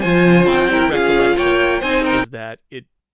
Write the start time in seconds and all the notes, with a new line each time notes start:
0.00 F3 F4 C5 G#5
0.46 C4 G5
0.70 E4 A#4
0.91 C#4 F4 G#4 F5
1.36 A#3 C#5 G5
1.79 C4 D#4 C5 G#5
2.05 A#4 G5